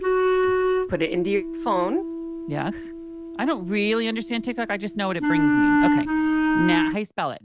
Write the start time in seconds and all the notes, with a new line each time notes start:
0.00 F#4
0.85 E4
5.19 D4
6.05 D#4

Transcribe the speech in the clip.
Put it into your phone. Yes. I don't really understand TikTok. I just know what it brings me. Okay. Nat, how you spell it?